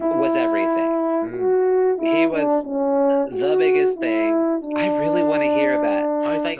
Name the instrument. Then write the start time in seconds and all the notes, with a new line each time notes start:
horn
0.00 E4
1.32 F#4
1.98 E4
2.31 D4
2.63 C#4
3.31 F#4
3.96 E4
4.61 D4